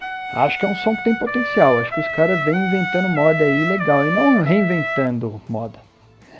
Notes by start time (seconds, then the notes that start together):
0.00 F#5
1.26 D5
1.90 E5
2.52 F#5
3.16 E5
3.79 D5
4.45 E5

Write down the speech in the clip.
acho que é um som que tem potencial. Acho que os caras vêm inventando moda aí legal e não reinventando moda.